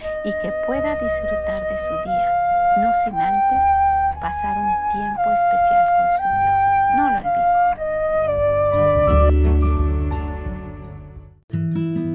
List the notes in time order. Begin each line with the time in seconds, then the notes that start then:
0.00 D#5
2.05 F5
3.10 G5
4.15 G#5
5.16 F5
6.17 G5
7.23 F5
7.77 D#5
8.27 D5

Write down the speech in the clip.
y que pueda disfrutar de su día, no sin antes pasar un tiempo especial con su Dios. No lo olviden.